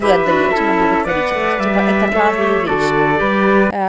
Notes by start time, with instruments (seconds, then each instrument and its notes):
0.01 cello E4, clarinet G4, flute B4, trumpet E5
0.24 cello D4, clarinet F#4
0.51 cello C#4, clarinet E4, flute A4
1.04 cello B3, clarinet B4, flute D5, trumpet F#5
1.34 cello A3
1.58 cello G3, trumpet E5
2.11 cello A3, clarinet A4, flute C#5
2.37 clarinet G4
2.64 cello D3, clarinet F#4, flute A4, trumpet D5
3.15 cello G3, clarinet G4, flute B4